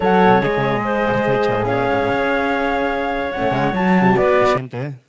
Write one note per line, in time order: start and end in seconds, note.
0.00 0.42 F#3
0.00 0.41 A4
0.00 0.82 C#5
0.00 0.41 F#5
0.41 1.64 G#3
0.41 3.33 G#4
0.41 1.66 D#5
0.84 1.67 C5
1.64 3.31 C#4
1.64 4.16 C#5
1.64 3.32 F5
3.32 3.53 A3
3.32 3.75 C#4
3.32 3.73 F#5
3.53 3.73 G#3
3.73 4.15 F#3
3.73 4.58 F#4
3.73 4.16 A5
4.16 4.58 B3
4.16 4.58 B4
4.16 4.58 D5